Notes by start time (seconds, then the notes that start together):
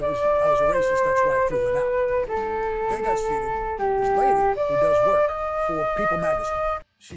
0.00 D5
0.73 C5
1.49 B4
2.27 A4
3.78 G4
4.55 D5
5.27 D#5